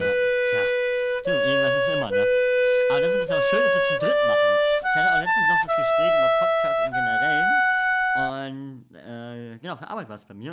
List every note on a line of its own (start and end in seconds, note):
0.00 1.23 B4
1.24 2.07 C#5
2.09 3.28 B4
3.28 4.00 C#5
4.00 4.82 D5
4.82 5.23 F#5
5.24 5.65 A5
5.67 6.90 E5
6.91 8.30 F#5